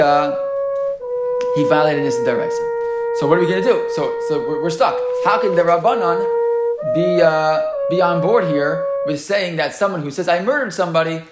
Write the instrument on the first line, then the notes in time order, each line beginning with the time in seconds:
horn
0.00 C#5
1.00 B4
1.91 A#4
4.86 B4
5.82 A#4
6.77 D#5
7.72 C#5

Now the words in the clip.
uh, he violated Issa Daraisa. So what are we going to do? So, so we're, we're, stuck. How can the Rabbanan be, uh, be on board here with saying that someone who says, I murdered somebody,